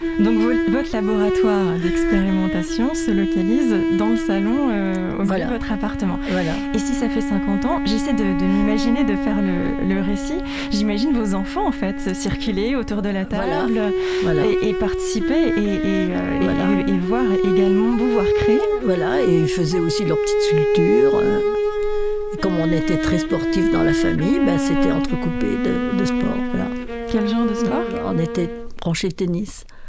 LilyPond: \new Staff \with { instrumentName = "viola" } { \time 4/4 \tempo 4 = 67 e'4 fis'4 e'8 dis'8 e'4~ | e'2 cis'2~ | cis'1~ | cis'2. fis'4~ |
fis'4 e'8 dis'8 cis'4 fis'4 | gis'4 fis'4 gis'2~ | gis'4 dis'4 e'4 cis'4 | b2 ais2 | }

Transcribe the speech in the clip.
Donc vo- votre laboratoire d'expérimentation se localise dans le salon euh, au milieu de votre appartement. Voilà. Et si ça fait 50 ans, j'essaie de, de m'imaginer, de faire le, le récit. J'imagine vos enfants, en fait, circuler autour de la table Voilà. et, et participer et, et, euh, et- voir également, vous voir créer. Voilà, et ils faisaient aussi leurs petites sculptures. euh, Et comme on était très sportifs dans la famille, ben, c'était entrecoupé de, de sport. Voilà. Quel genre de sport? On était branchés tennis.